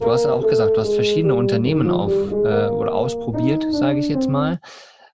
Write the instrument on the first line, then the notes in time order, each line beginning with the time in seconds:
tuba
0.00 A#3
0.41 A3
0.82 G#3
1.22 G3
1.66 D#3
1.84 F3
2.06 G3
2.30 G#3
2.50 A#3
3.33 D#4
3.72 D4
4.13 C4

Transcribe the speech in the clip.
Du hast ja auch gesagt, du hast verschiedene Unternehmen auf äh, oder ausprobiert, sage ich jetzt mal.